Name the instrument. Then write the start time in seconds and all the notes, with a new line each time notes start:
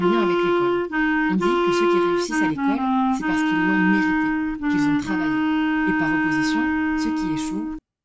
clarinet
0.00 F4
0.89 D#4
1.38 F4
2.28 D#4
2.54 C#4
2.75 C4
3.19 D#4
4.59 D4
5.03 D#4